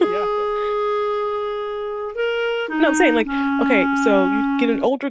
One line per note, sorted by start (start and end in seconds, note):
0.00 2.15 G#4
2.15 2.69 A#4
2.69 3.23 D#4
3.25 4.87 C#4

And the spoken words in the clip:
the actor. No, I'm saying like, okay, so you get an older